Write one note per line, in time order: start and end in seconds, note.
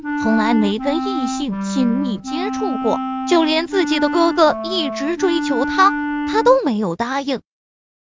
0.00 0.73 D4
0.75 1.45 C4
1.45 2.19 G3
2.23 3.68 C4
3.68 4.41 D4
4.42 5.15 A3
5.15 6.59 D4